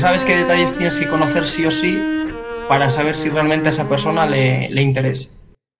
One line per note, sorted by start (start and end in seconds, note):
0.00 0.73 C4
0.73 1.49 D4
1.51 2.27 D#4
2.30 3.03 A#3
3.03 3.78 D#3
3.78 4.54 G#3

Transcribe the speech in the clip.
sabes qué detalles tienes que conocer sí o sí para saber si realmente a esa persona le, le interesa.